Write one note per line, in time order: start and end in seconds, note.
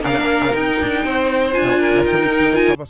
0.00 0.50 A#3
0.00 0.51 D4
0.00 1.03 A#4
0.00 0.55 F5
0.51 1.51 D#4
0.51 0.80 D#4
0.51 1.53 G5
0.80 1.05 D4
1.05 1.55 C4
1.05 1.79 C5
1.51 2.04 D4
1.51 2.26 F4
1.51 2.03 G#5
1.79 2.75 A#4
2.04 2.75 D#4
2.04 2.55 G5
2.31 2.52 D#4
2.52 2.75 F4
2.52 2.75 G#5